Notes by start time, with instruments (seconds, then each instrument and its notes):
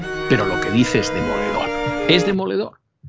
0.00 cello D#3, viola D#4, violin F#4 F#5
0.78 cello A#3, violin B4 F5
1.17 cello G#3
1.56 cello A#3, viola D4, violin A#4
1.97 violin G#4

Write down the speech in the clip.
Pero lo que dice es demoledor. Es demoledor